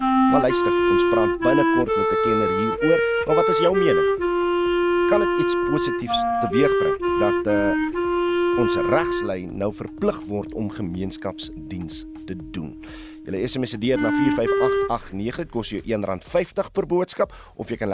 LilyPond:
\new Staff \with { instrumentName = "clarinet" } { \time 4/4 \tempo 4 = 129 c'4 f'2 e'4 | a'2 ais'4 a'4 | g'4 f'2.~ | f'4 ais4 g'4 f'4 |
dis'4 f'2. | dis'1~ | dis'1~ | dis'2 d'4 g'4 | }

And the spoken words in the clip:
Maar luister, ons praat binnekort met 'n kenner hieroor, maar wat is jou mening? Kan dit iets positiefs teweegbring dat uh ons regslyn nou verplig word om gemeenskapsdiens te doen. Julle SMS se deur na 45889 dit kos jou R1.50 per boodskap of jy kan